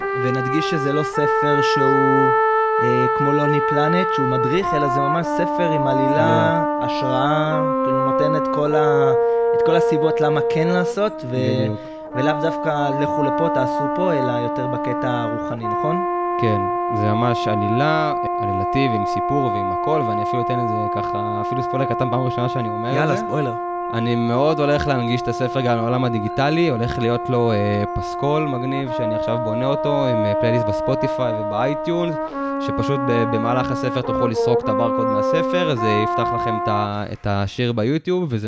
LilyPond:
\new Staff \with { instrumentName = "trombone" } { \time 4/4 \tempo 4 = 52 g'4 a'2. | f'8 d'2 c'4 ais8~ | ais4. dis'4 d'4.~ | d'4. f'2~ f'8~ |
f'1~ | f'1~ | f'4 dis'2. | cis'4. c'16 ais16 c'4 f'4 | }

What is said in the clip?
ונדגיש שזה לא ספר שהוא... אה, כמו Lonely Planet, שהוא מדריך, אלא זה ממש ספר עם עלילה, השראה, כאילו נותן את כל, ה, את כל הסיבות למה כן לעשות, ו, ולאו דווקא לכו לפה, תעשו פה, אלא יותר בקטע הרוחני, נכון? כן, זה ממש עלילה, עלילתי ועם סיפור ועם הכל, ואני אפילו אתן את זה ככה, אפילו ספוילר קטן פעם ראשונה שאני אומר יאללה, את זה. יאללה, ספוילר. אני מאוד הולך להנגיש את הספר גם לעולם הדיגיטלי, הולך להיות לו אה, פסקול מגניב, שאני עכשיו בונה אותו עם אה, פלייליסט ב Spotify וב iTunes, שפשוט במהלך הספר תוכלו לסרוק את הברקוד מהספר, זה יפתח לכם את השיר ביוטיוב, וזה